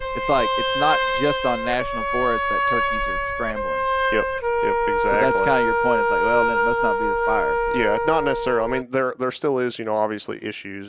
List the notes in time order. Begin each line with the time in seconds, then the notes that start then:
0.00 C5
1.77 C#5
3.54 C5
4.42 A#4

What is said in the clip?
It's like it's not just on national forests that turkeys are scrambling. Yep, exactly. So that's kind of your point. It's like, well, then it must not be the fire. Yeah, not necessarily. I mean, there there still is, you know, obviously issues.